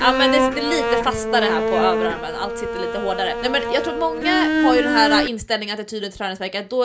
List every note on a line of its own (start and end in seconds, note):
0.00 0.53 C4
0.53 1.04 A#3
1.04 2.10 A3
2.12 4.21 A#3
4.21 4.74 D#4
4.74 5.26 D4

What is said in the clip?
ja men det sitter lite fastare här på överarmen. Allt sitter lite hårdare. Nej men jag tror många har ju den här inställningen, attityden till träningsverk att då